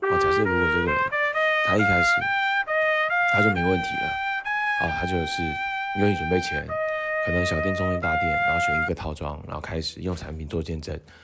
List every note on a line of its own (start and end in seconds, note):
0.02 0.44 G4
0.44 0.87 A#4
0.87 1.09 C5
1.11 1.33 D5
1.33 1.78 D#5
1.78 2.20 F5
2.20 2.65 G5
2.66 3.09 D#5
3.09 3.54 F5
3.55 4.44 G5
4.44 4.88 G#5
4.88 6.65 G5
6.68 8.01 D#5
8.01 8.89 F5